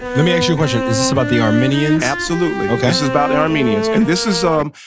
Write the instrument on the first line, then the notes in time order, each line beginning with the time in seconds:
cello
0.00 B3
0.60 C4
1.16 D4
1.72 D#4
2.01 F4
2.30 G4
2.89 C4
3.47 A3
4.01 A#3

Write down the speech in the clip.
Let me ask you a question. Is this about the Armenians? Absolutely. Okay. This is about the Armenians, and this is um.